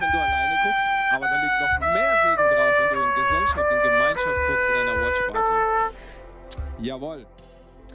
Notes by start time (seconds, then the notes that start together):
0.00 G5
1.21 F#5
1.80 E5
2.36 D5
2.94 C#5
3.56 D5
4.15 B4
5.34 A4